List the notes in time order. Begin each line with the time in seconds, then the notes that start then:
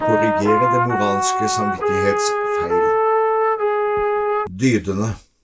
0.00 D#4
0.46 F4
0.89 F#4
1.80 G#4
2.69 A4
3.58 G#4